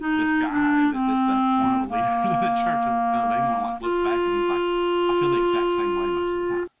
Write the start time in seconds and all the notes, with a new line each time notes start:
0.00 D#4
0.49 D4
0.92 C4
1.88 A#3
3.81 F4